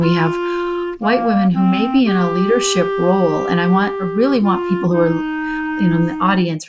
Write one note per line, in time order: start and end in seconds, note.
0.00 0.98 F4
0.99 1.49 A#3
1.52 2.02 C4
2.03 4.41 G4
4.41 4.89 F4
4.89 6.40 D#4